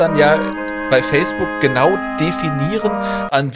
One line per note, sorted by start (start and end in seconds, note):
0.00 0.54 G3
0.00 1.81 D#4
0.00 0.51 A#4
0.00 0.25 D#5
0.29 0.54 C#5
0.51 2.81 G#3
0.51 2.78 G#4
0.51 1.80 C5
1.80 2.79 C4
1.80 3.29 D#5
2.79 3.29 G3
2.79 3.29 A#3
2.79 3.29 A#4